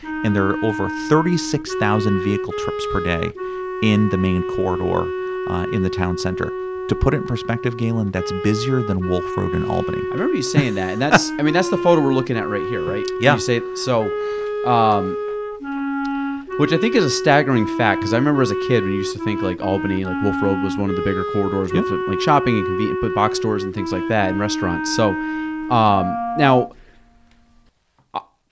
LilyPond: \new Staff \with { instrumentName = "clarinet" } { \time 4/4 \tempo 4 = 72 dis'2 fis'4 gis'4 | fis'1~ | fis'4.~ fis'16 gis'4 fis'4~ fis'16~ | fis'4~ fis'16 dis'8 f'4 fis'4~ fis'16~ |
fis'8. gis'2 cis'4 fis'16~ | fis'4 e'4 fis'4 e'8 dis'8 | cis'4 gis'4 fis'2~ | fis'8 e'8 dis'2 ais4 | }